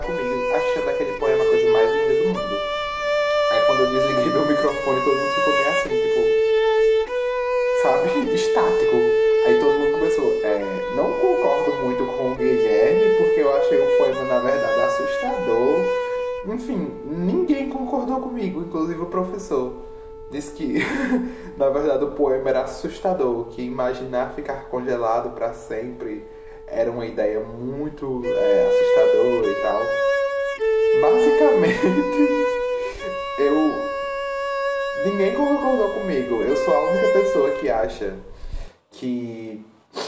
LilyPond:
\new Staff \with { instrumentName = "violin" } { \time 4/4 \tempo 4 = 51 b'4 a'4 d''2 | cis''4 a'4 b'4 a'4~ | a'4 b'4. a'4 b'8 | cis''4 b'4 a'2~ |
a'1~ | a'1 | b'4 cis''4 a'4 b'4 | cis''2. c''4 | }